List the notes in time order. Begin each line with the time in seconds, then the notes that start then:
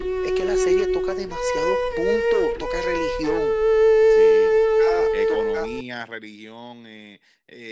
0.00 F#4
1.30 B4
1.91 A#4
2.60 B4
3.23 A4